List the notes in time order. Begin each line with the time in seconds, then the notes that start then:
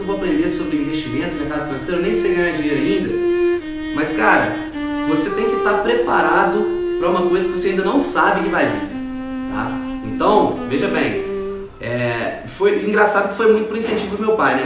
0.00 D#4
1.93 F4
2.51 D#4
3.09 F4
3.59 D#4
4.73 D4
5.28 G4
5.83 F4
8.35 E4
8.61 D4
8.90 C4
10.55 B3
11.11 G3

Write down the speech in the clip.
eu vou aprender sobre investimentos, mercado financeiro? Eu nem sei ganhar dinheiro ainda. Mas, cara, você tem que estar preparado para uma coisa que você ainda não sabe que vai vir, tá? Então, veja bem, é, foi engraçado que foi muito por incentivo do meu pai, né?